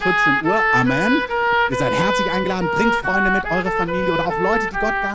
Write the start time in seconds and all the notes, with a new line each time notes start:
0.00 G#4
0.44 A4
0.85 B4
1.28 A#4
1.70 B4
2.59 A#4
3.03 F#4
3.44 G#4
3.64 A4
3.87 B4
4.28 A4
4.73 G4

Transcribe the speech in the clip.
14 Uhr, Amen. Ihr seid herzlich eingeladen, bringt Freunde mit, eure Familie oder auch Leute, die Gott gar